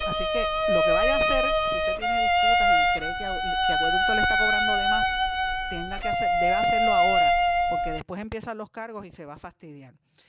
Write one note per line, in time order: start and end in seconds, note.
0.00 1.97 D#5
2.01 3.00 F5
3.00 6.00 F#5
6.02 8.00 F5